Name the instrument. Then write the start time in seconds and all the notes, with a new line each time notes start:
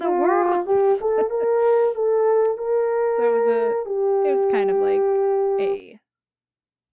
horn
0.01 F4
0.66 G4
1.00 A4
1.30 A#4
1.94 A4
2.57 A#4
3.85 G4